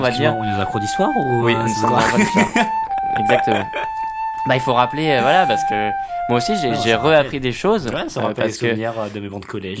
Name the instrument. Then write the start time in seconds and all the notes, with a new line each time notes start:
flute
0.00 F#5
0.71 G5
1.43 A5
2.13 A#5
2.52 A5
2.88 G5
3.60 A5
5.02 G5
6.07 F5